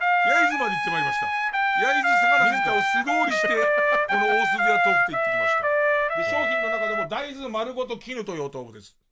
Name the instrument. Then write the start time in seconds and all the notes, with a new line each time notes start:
trumpet
0.00 F5
0.50 G#5
1.52 G5
2.03 F5
2.52 G5
3.06 F5
3.30 D#5
3.56 D5
4.08 G5
4.57 F5
5.12 E5
5.63 D5
6.09 E5